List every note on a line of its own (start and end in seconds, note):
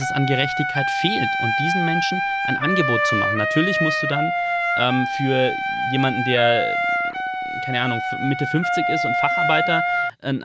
0.00 0.74 F#5
0.74 2.60 G5
2.60 3.35 D5
3.36 4.11 D#5
4.11 4.86 F5
4.89 6.36 G5
6.36 7.11 F5
7.13 8.62 F#5
8.62 10.10 F5